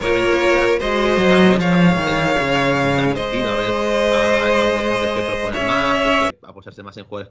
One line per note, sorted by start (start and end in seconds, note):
0.00 0.80 A#3
0.00 0.80 F4
0.00 0.79 A#4
0.00 0.79 C#5
0.79 1.17 G#3
0.79 1.58 F#4
0.79 1.58 C5
0.79 1.59 D#5
1.17 1.56 F#3
1.57 1.96 F3
1.57 6.30 G#4
1.57 3.14 C#5
1.57 3.15 F5
1.96 2.35 D#3
2.39 3.16 C#3
3.14 5.53 G#3
3.14 5.51 C5
3.14 5.52 D#5
5.53 6.30 C#4
5.53 6.30 C#5
5.53 6.30 E5